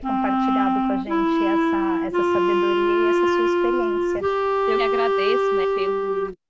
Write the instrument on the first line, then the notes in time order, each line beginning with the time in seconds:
clarinet
0.02 C4
1.06 E4
2.11 F4
4.20 G4